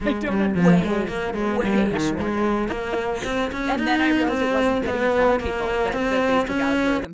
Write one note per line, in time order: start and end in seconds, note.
0.00 0.28 G#3
0.28 0.54 G3
0.54 0.81 F3
0.83 1.07 G#3
1.07 1.34 A#3
1.34 1.61 G#3
1.63 1.90 G3
1.91 2.17 D#3
2.18 2.68 G#3
2.68 3.22 A#3
3.24 3.51 C4
3.51 3.78 C#4
3.78 4.28 D#4
4.28 4.82 C4
4.86 5.40 B3
5.40 5.92 A#3
5.92 6.46 C4
6.47 7.01 C#4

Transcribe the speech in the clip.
I don't understand why Way, this isn't working. way shorter. and then I realized it wasn't getting in front of people, that the Facebook algorithm